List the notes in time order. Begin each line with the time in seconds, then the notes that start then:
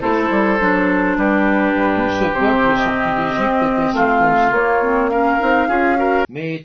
0.00 A3 E4 A4 C5
0.30 G3
0.60 F#3 D4
1.17 G3 G4 B4
1.74 G2
2.33 C3 C4 C5
2.76 D#5
3.36 C4
3.93 A3 F4 F5
4.50 A#3 C#5
4.82 C4
5.09 C#4 A#4 F5
5.39 C4 D#4
5.68 C#4 F4 G#4
5.96 F#4 A#4